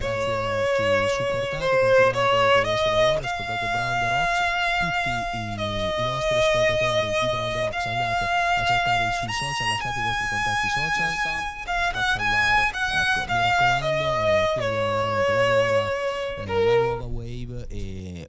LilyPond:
\new Staff \with { instrumentName = "violin" } { \time 4/4 \tempo 4 = 113 cis''2. c''4 | cis''4 dis''4 f''2~ | f''2~ f''8 dis''4.~ | dis''2~ dis''8 f''4.~ |
f''4. ais''4 gis''4.~ | gis''2 f''8 fis''8 gis''4 | fis''4 f''4 dis''4. cis''8~ | cis''2. ais'4 | }